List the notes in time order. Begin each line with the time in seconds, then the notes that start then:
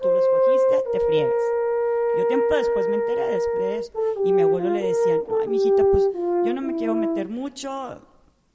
0.00 C5
0.85 A#4
3.94 A4
4.15 G4
4.58 F4
4.80 A#4
5.28 A4
5.46 G4
6.13 F4
6.61 E4